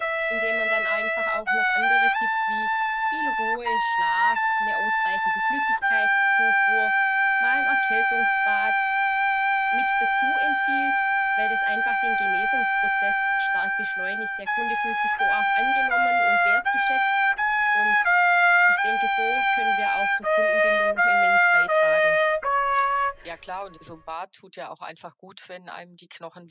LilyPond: \new Staff \with { instrumentName = "trumpet" } { \time 4/4 \tempo 4 = 83 e''2 fis''8 g''8 a''4~ | a''4 ais''4 a''2 | g''1~ | g''1~ |
g''1 | gis''4 g''4 f''4 g''4 | gis''4 f''4 g''2 | dis''4 f''4 dis''4 cis''4 | }